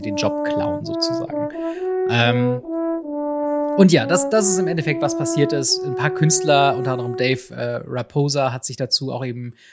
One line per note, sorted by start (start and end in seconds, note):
0.00 0.83 D4
0.83 1.27 E4
1.30 1.52 D4
1.53 1.74 E4
1.74 2.18 F#4
2.18 2.62 B3
2.63 3.02 E4
3.02 3.90 D4
3.95 4.33 C#4
4.33 4.77 F#4
4.80 5.67 E4
5.67 7.43 F#4